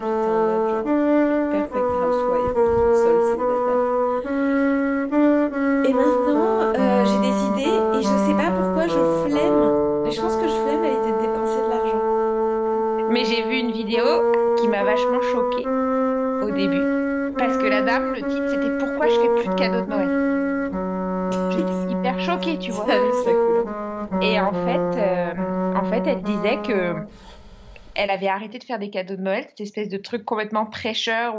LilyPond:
\new Staff \with { instrumentName = "bassoon" } { \time 4/4 \tempo 4 = 71 a4 d'4 b4 ais4 | b4 cis'4 d'8 cis'8 b8 a8 | g4 a8 g8 fis8 e8 d4 | a1~ |
a8 ais4 b4 c'4 cis'8~ | cis'8 c'4 cis'4 ais8 fis8 cis'8~ | cis'8 fis2~ fis8 b8 ais8 | gis8 fis8 f4 fis4 gis4 | }